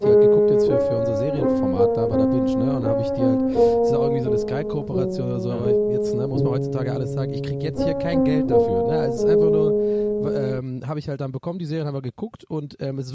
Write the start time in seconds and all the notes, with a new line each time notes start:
0.01 G#3
0.69 C#4
1.41 C4
1.76 A#3
2.11 C4
2.83 C#4
3.18 C4
3.55 A#3
4.24 G#3
4.92 F#3
5.62 G#3
6.33 C#3
7.76 C#4
8.11 C4
8.50 A#3
9.16 G#3